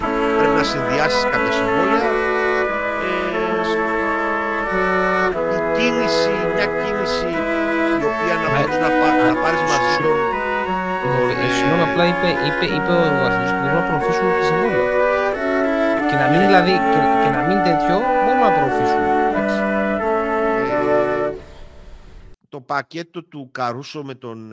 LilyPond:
<<
  \new Staff \with { instrumentName = "flute" } { \time 4/4 \tempo 4 = 90 a'4 e''2 d''4~ | d''4 cis''2 d''4 | e''1~ | e''4 fis''4 gis''4 ais''4~ |
ais''4 gis''2 fis''4~ | fis''2 d''4 e''4 | fis''4 g''4 fis''4 g''4 | fis''4 e''2 d''4 | }
  \new Staff \with { instrumentName = "trumpet" } { \time 4/4 e'4. b'4 a'8 b'4~ | b'4 a'2. | gis'2. b'4 | cis''4 b'4 cis''4. b'8 |
cis''2~ cis''8 b'8 ais'4~ | ais'4 cis''4 b'4 a'4~ | a'2. b'4 | fis'4 b'4 a'2 | }
  \new Staff \with { instrumentName = "cello" } { \time 4/4 cis'4 b4 cis'4 fis'4 | e'2. fis'4 | b2. e'4 | a'4 dis'4 f'4 fis'4~ |
fis'2 f'4 cis'4~ | cis'4 fis'4. g'8 fis'8 e'8 | d'4 a4 d'2~ | d'2 cis'4 fis'4 | }
  \new Staff \with { instrumentName = "bassoon" } { \time 4/4 a4 gis4 a2 | gis4 a4 gis4 fis4 | e2. gis4 | a4 b2 ais8 gis8 |
fis8 b8 cis'4 cis4 fis4~ | fis4 ais4 b4 cis'4 | d'4 cis'4 d'4 b4 | a4 g4 a4 d4 | }
>>